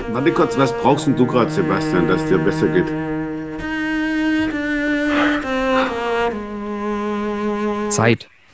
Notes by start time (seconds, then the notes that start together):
0.00 A#3
0.89 D#3
3.59 D#4
4.51 D4
5.43 C4
5.86 A#3
6.31 G#3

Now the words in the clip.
warte kurz, was brauchst du gerade, Sebastian, dass dir besser geht? Zeit.